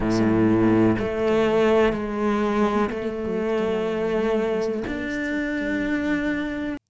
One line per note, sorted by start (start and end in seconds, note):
0.00 0.95 A2
0.99 1.93 A3
1.93 2.89 G#3
2.89 4.83 A3
4.87 6.77 D4